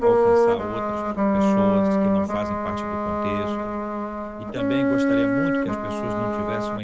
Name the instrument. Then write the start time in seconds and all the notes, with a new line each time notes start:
bassoon
0.00 A#3
0.57 G#3
1.15 G3
2.27 G#3
4.54 C#4
5.66 G#3